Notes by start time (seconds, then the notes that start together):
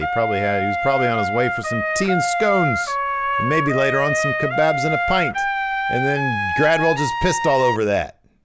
0.00 F5
1.63 D#5
2.07 F5
2.86 C#5
3.68 D#5
4.50 F5
5.34 G5
6.15 G#5
6.96 A#5